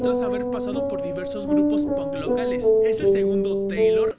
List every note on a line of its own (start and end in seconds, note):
0.00 0.73 B3
0.73 1.48 C#4
1.48 1.85 D4
1.86 2.24 C#4
2.27 2.61 B3
2.61 2.99 A3
3.00 3.75 G3
3.75 4.11 A3